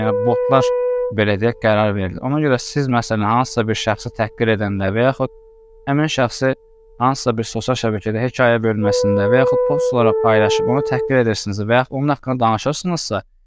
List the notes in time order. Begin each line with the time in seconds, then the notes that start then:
0.00 B4
1.16 A4
8.80 B4
9.98 A4